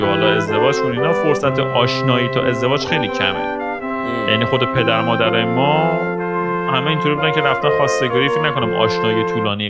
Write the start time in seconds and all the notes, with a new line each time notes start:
0.00 E3 E4 G4 B4
0.45 A3 D4 F#4 C5
0.71 C4
0.94 G3 B3 G4 D5
1.41 C3 C4 E5
2.40 C4
2.86 B3 D4 G5
3.07 C4
3.33 D4
3.59 F5
3.80 C4 E5
4.73 E3 G5
5.23 F3 A4 F5
6.17 F4 C5
7.14 C#4 A#4 F5
7.60 A3 C5 D#5
8.08 A#3 A#4 C#5
8.55 F3 A4 C5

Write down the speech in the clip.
و حالا ازدواج کنی اینا فرصت آشنایی تا ازدواج خیلی کمه. یعنی خود پدر مادرای ما همه اینطوری بودن که رفتن خواستگاری. فکر نکنم آشنایی طولانی